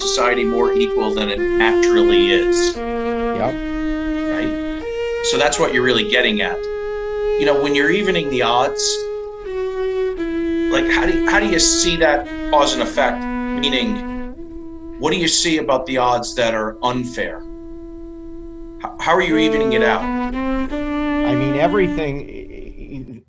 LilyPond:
\new Staff \with { instrumentName = "viola" } { \time 4/4 \tempo 4 = 87 g'2 f'2 | ais4 dis'2 ais'4 | gis'1~ | gis'4.~ gis'16 fis'4 e'4~ e'16~ |
e'4.~ e'16 dis'4 b4~ b16~ | b8. e'2.~ e'16~ | e'1 | a4 b8 c'8 d'2 | }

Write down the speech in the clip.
society more equal than it naturally is. Yep. Right? So that's what you're really getting at. You know, when you're evening the odds, like how do you, how do you see that cause and effect? Meaning, what do you see about the odds that are unfair? How, how are you evening it out? I mean, everything